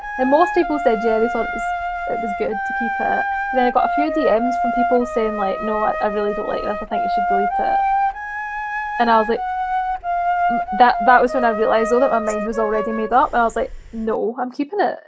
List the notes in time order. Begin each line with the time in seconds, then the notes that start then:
0.00 G#5
0.61 F5
2.50 G5
3.75 F5
4.05 D#5
4.37 F5
4.99 D#5
6.89 F5
7.49 G5
8.12 G#5
9.34 F#5
10.02 F5
10.65 F#5
10.92 F5
11.25 D#5
12.51 C#5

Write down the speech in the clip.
And most people said, yeah, they thought it was it was good to keep it. But then I got a few DMs from people saying like, no, I, I really don't like this. I think you should delete it. And I was like, that that was when I realised though that my mind was already made up. And I was like, no, I'm keeping it.